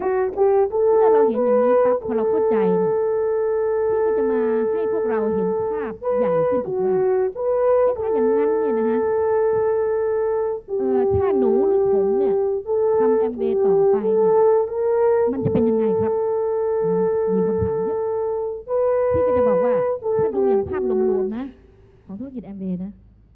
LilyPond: \new Staff \with { instrumentName = "horn" } { \time 4/4 \tempo 4 = 90 fis'8 g'8 a'4 b'4 a'4~ | a'1~ | a'4 b'4 fis'4 b'4 | a'1 |
g'2. a'4 | g'4 a'4 ais'4 a'4~ | a'1 | b'2 a'8 g'8 fis'4 | }